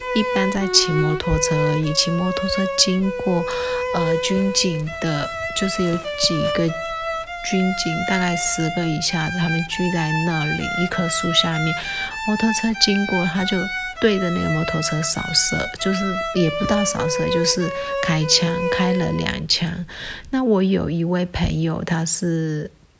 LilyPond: \new Staff \with { instrumentName = "violin" } { \time 4/4 \tempo 4 = 99 b'4 fis'4 b'4 cis''4~ | cis''4 b'2. | e''2 d''4 e''4 | f''2. g''4 |
a''4 g''8 f''8 e''4 f''8 g''8 | a''4 g''4 fis''4 e''4~ | e''4 fis''4 e''4 d''4 | b'4 cis''4 b'2 | }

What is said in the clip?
一般在骑摩托车而已，骑摩托车经过，呃，军警的，就是有几个军警，大概十个以下，他们聚在那里一棵树下面，摩托车经过，他就对着那个摩托车扫射，就是也不到扫射，就是开枪，开了两枪。那我有一位朋友，他是。